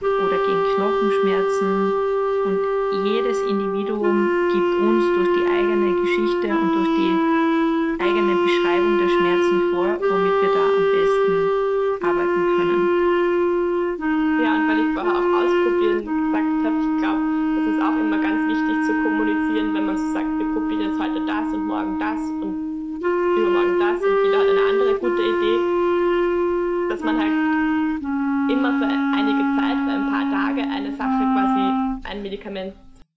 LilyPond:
\new Staff \with { instrumentName = "clarinet" } { \time 4/4 \tempo 4 = 60 g'1 | f'2~ f'8 e'4. | f'2 g'2 | f'2 dis'4 f'4 |
dis'1~ | dis'2. f'4 | g'4 f'2 dis'4 | cis'2. c'4 | }